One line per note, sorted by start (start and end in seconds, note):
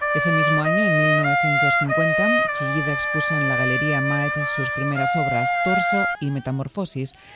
0.00 0.62 D5
0.63 1.23 D#5
1.23 1.85 F5
1.88 2.47 D#5
2.47 4.95 D5
4.95 6.15 F5